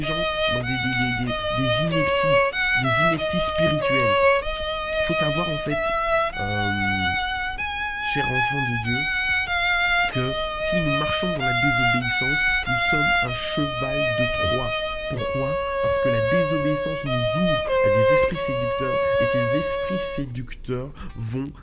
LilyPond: \new Staff \with { instrumentName = "violin" } { \time 4/4 \tempo 4 = 95 dis''4 fis''4 dis''4 cis''4 | fis''8 e''8 dis''4 cis''4 dis''4~ | dis''4 e''4 fis''2 | gis''2 fis''4 f''4 |
dis''2 f''4 fis''4 | f''4 dis''2. | cis''2. dis''4 | c''4 cis''2. | }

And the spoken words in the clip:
gens dans des, inepties, des inepties spirituelles. Faut savoir en fait, euh, cher enfant de Dieu, que si nous marchons dans la désobéissance, nous sommes un cheval de Troie. Pourquoi? Parce que la désobéissance nous ouvre à des esprits séducteurs et ces esprits séducteurs vont